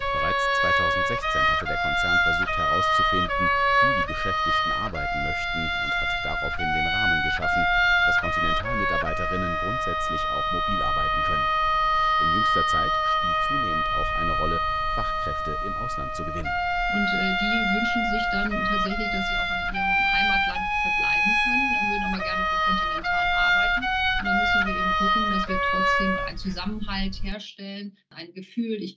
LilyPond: \new Staff \with { instrumentName = "oboe" } { \time 4/4 \tempo 4 = 73 cis''4. dis''8 f''4 dis''4 | cis''4 dis''4 f''2 | fis''4 f''4 dis''8 cis''8 dis''4~ | dis''1~ |
dis''1 | f''2~ f''8 dis''8 f''4 | g''4 gis''2 dis''4 | f''4 fis''8 f''8 dis''4 cis''4 | }